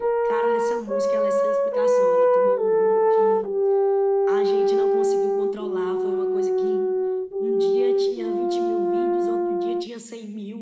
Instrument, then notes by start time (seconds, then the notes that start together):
horn
0.00 A#4
0.87 C#5
1.72 B4
2.57 A4
3.44 G4
5.59 F#4
7.31 G4
8.15 F4